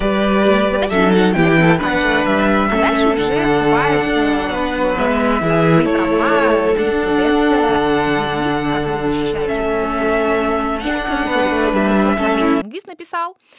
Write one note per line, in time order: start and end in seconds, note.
0.00 0.90 G3
0.00 0.90 G4
0.00 0.88 B4
0.00 0.90 D5
0.89 1.35 F#3
0.89 1.12 C#4
0.89 1.34 A4
0.89 1.12 E5
1.12 1.34 D#4
1.12 1.33 F#5
1.33 1.80 E3
1.33 1.79 E4
1.33 1.59 G4
1.33 1.78 G5
1.60 1.78 A4
1.78 2.02 B3
1.78 2.69 D4
1.78 2.68 B4
1.78 2.25 F#5
2.02 2.25 A3
2.25 2.70 G3
2.25 3.15 E5
2.70 3.17 A3
2.70 3.17 C#4
2.70 4.50 A4
3.15 4.05 D3
3.15 4.95 D4
3.15 4.96 F#5
4.05 4.48 D4
4.48 4.94 B3
4.48 5.42 B4
4.95 5.41 G#3
4.95 5.40 B3
4.95 5.85 E5
5.40 5.85 E3
5.40 6.76 E4
5.40 5.83 G#4
5.83 6.75 A3
5.83 11.25 A4
5.83 6.75 C#5
6.76 9.46 D4
6.76 7.68 D4
6.76 9.47 F#5
7.68 9.49 D3
9.46 10.84 A3
9.46 10.81 C#4
9.46 10.80 E5
10.80 12.17 D4
10.80 11.07 D4
10.80 11.70 F#5
11.07 11.27 C#4
11.25 11.50 B3
11.25 12.15 B4
11.50 11.72 A3
11.72 12.17 G3
11.72 12.62 E5
12.17 12.62 A3
12.17 12.62 C#4
12.17 12.40 A4
12.40 12.62 E4